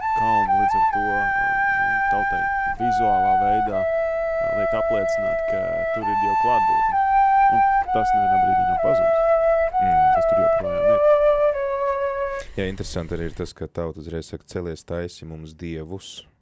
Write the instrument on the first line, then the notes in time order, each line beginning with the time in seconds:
flute
0.00 A5
0.47 G5
0.68 A5
0.91 G5
2.77 F#5
3.70 E5
6.01 A5
6.91 G5
7.85 F#5
8.77 E5
9.71 F#5
10.15 E5
10.62 D5
11.53 C#5